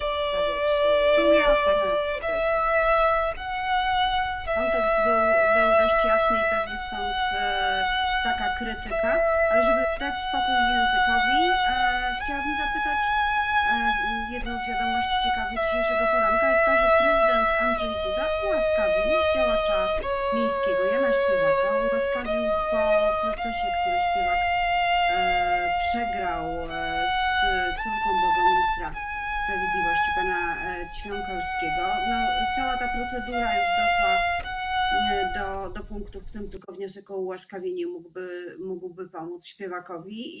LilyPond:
\new Staff \with { instrumentName = "violin" } { \time 4/4 \tempo 4 = 54 d''2 e''4 fis''4 | e''2 fis''2 | e''4 fis''2 gis''4~ | gis''4 fis''4 e''2 |
dis''2 cis''2 | dis''4 f''2. | fis''4 a''4 gis''2 | fis''2 f''4 fis''4 | }